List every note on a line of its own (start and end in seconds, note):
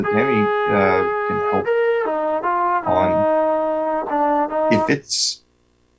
0.03 1.65 G#4
1.65 2.05 A#4
2.05 2.42 D#4
2.42 2.83 F4
2.83 4.05 D#4
4.09 4.49 D4
4.49 4.90 D#4